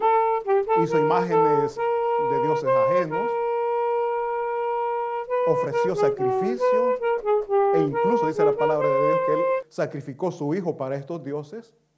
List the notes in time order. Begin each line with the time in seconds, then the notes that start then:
0.00 A4
0.44 G4
0.66 A4
0.87 A#4
1.28 A4
1.76 A#4
2.63 C5
3.09 A#4
5.27 B4
5.70 A#4
5.92 G#4
6.13 F#4
6.57 B4
6.99 A#4
7.22 G#4
7.46 G4
7.91 A#4
8.34 G#4
8.55 A#4
8.78 C5